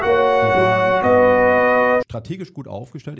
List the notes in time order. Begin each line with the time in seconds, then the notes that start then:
0.00 A#3 F#4 F#5
0.06 C#5
0.54 F#3
1.02 B3 B4 D#5